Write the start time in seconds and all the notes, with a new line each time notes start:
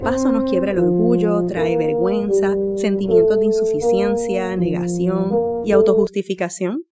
0.02 C4
0.76 F3
1.56 A#3
2.28 G3
3.08 A3
3.81 A#3
4.57 F3
5.30 A#3
5.70 A3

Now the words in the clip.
paso nos quiebra el orgullo, trae vergüenza, sentimientos de insuficiencia, negación y autojustificación,